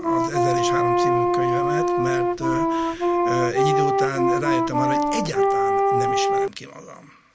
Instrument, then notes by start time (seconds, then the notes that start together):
saxophone
0.00 E4
0.29 F4
2.36 E4
2.95 F4
3.51 G4
4.12 F4
4.41 E4
4.69 D4
5.32 G4